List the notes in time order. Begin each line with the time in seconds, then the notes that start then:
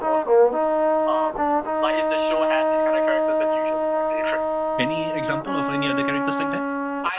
0.00 D#4
0.26 A#3
0.52 D#4
1.37 D4
1.65 D#4
5.45 C#4